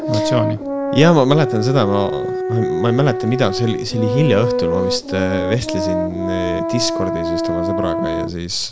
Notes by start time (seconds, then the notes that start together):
0.00 D#4
0.59 C#4
1.15 F#4
3.89 B3
5.03 C#4
5.59 D#4
6.10 E4